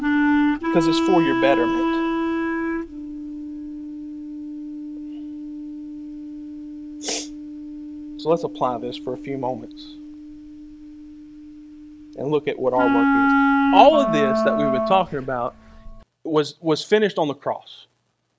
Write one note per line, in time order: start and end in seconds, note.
0.00 0.57 D4
0.61 2.84 E4
2.84 12.74 D4
12.75 13.88 C#4
13.89 15.03 A3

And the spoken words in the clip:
because it's for your betterment. So let's apply this for a few moments and look at what our work is. All of this that we've been talking about was, was finished on the cross.